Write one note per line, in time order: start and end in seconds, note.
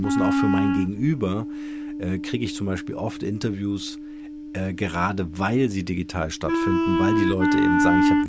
0.00 0.87 C#4
0.87 6.45 D4
6.45 7.34 E4
7.37 8.26 D4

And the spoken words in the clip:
muss. Und auch für mein Gegenüber äh, kriege ich zum Beispiel oft Interviews, äh, gerade weil sie digital stattfinden, weil die Leute eben sagen, ich habe